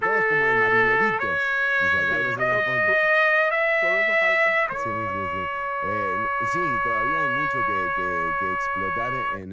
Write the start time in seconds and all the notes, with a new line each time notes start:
0.01 A4
1.19 C#5
2.39 D#5
3.50 E5
4.69 C#5